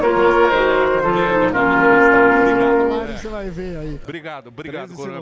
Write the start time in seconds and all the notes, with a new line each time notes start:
0.00 A#3 F4 A#4 C#5
0.50 D#3 F#4 C5
1.03 F3 F4 A4
1.29 D#4
1.52 A#3 C#4 F4 A#4